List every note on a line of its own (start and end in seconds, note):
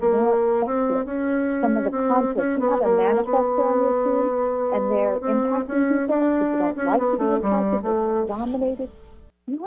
0.00 0.65 A#3
0.65 1.05 C4
1.05 1.91 C#4
1.91 2.35 C4
2.37 2.59 C#4
2.59 2.81 B3
2.83 3.24 A#3
3.24 5.21 B3
5.21 5.65 C4
5.67 6.08 C#4
6.08 6.74 D4
6.75 6.97 C#4
6.97 7.17 B3
7.17 7.39 A3
7.41 7.82 G3
7.82 8.26 A3